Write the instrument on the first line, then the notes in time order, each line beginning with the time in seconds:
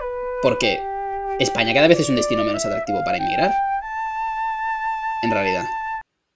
flute
0.00 B4
0.62 G4
1.91 D5
2.53 E5
2.86 F5
3.18 G5
3.81 A5